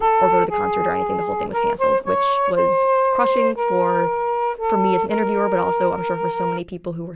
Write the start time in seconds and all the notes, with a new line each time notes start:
0.00 A4
0.47 G#4
1.51 A#4
1.78 C5
2.03 C#5
2.54 C5
3.54 A#4
4.57 A4
5.08 A#4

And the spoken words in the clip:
or go to the concert or anything. The whole thing was canceled, which was crushing for for me as an interviewer, but also I'm sure for so many people who were